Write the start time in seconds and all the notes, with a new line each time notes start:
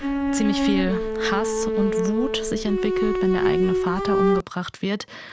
0.00 C#4
0.87 A3
2.65 F#4
3.96 G4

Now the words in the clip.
ziemlich viel Hass und Wut sich entwickelt, wenn der eigene Vater umgebracht wird.